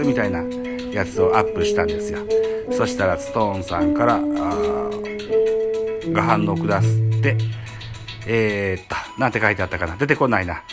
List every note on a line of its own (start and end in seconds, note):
0.00 1.12 B3
1.15 1.52 A3
1.53 2.26 G#3
2.26 2.64 A3
2.67 2.98 B3
2.98 3.73 C#4
3.77 4.51 D4
4.51 5.26 G#3
5.28 6.03 A3
6.03 6.77 E3
6.77 7.52 A2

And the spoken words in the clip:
みたいなやつをアップしたんですよ。そしたら、ストーンさんから、あが反応くだすって、えー、っと、なんて書いてあったかな出てこないな。